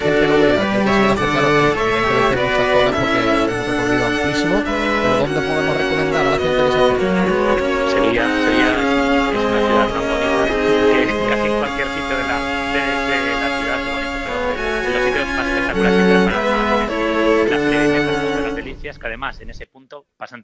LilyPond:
<<
  \new Staff \with { instrumentName = "violin" } { \time 4/4 \tempo 4 = 103 d''4. e''8 fis''4 e''4 | d''4 e''4 fis''2 | e''4 fis''4. e''8 dis''4 | cis''2 fis''4 f''4 |
dis''1 | f''1~ | f''4 gis''2 fis''4 | e''4 cis''4 fis''2 | }
  \new Staff \with { instrumentName = "viola" } { \time 4/4 a'4 b'8 cis''8 d''4 cis''4 | b'4 a'2. | b'4 fis'2.~ | fis'2 gis'2~ |
gis'4. g'8 gis'4 c''4 | cis''1~ | cis''2~ cis''8 b'8 a'4 | b'4 a'2. | }
  \new Staff \with { instrumentName = "cello" } { \time 4/4 fis'4 g'4 a'4. g'8 | fis'4 e'4 d'2~ | d'4 cis'2 b4 | ais8 b8 cis'4 dis'4 cis'4 |
c'4 cis'4 dis'4 gis'4~ | gis'1~ | gis'4 fis'4 f'4 cis'4 | b4 e'4 d'4 cis'4 | }
  \new Staff \with { instrumentName = "cello" } { \time 4/4 d'4 g4 d4 a4 | b4 cis'4 d'2 | gis4 ais2 b4 | fis8 gis8 ais4 c'4 cis'4 |
gis4 ais4 c'4 gis4 | cis'1~ | cis'8 b8 a8 b8 cis'4 fis4 | gis4 a4 d2 | }
>>